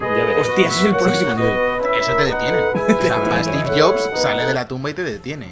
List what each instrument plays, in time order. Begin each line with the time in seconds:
0.00 tuba G#3, trombone G#4, horn B4, trumpet D#5
0.23 tuba A#3
0.46 tuba B3, trombone F#4
0.69 trumpet E5
0.90 tuba A#3, horn C#5, trumpet F#5
1.36 tuba B3, horn B4, trumpet D#5
1.79 tuba C#4, trombone E4, trumpet E5
2.06 horn A#4
2.28 tuba B3, trombone D#4, horn B4, trumpet F#5
2.49 tuba A3
2.72 tuba G#3, trombone E4, trumpet G#5
2.99 tuba F#3
3.21 tuba E3
3.44 horn C#5
3.53 horn D#5
3.65 tuba A3, horn C#5, trumpet F#5
4.11 tuba B3, trombone D#4, horn B4
4.37 horn A4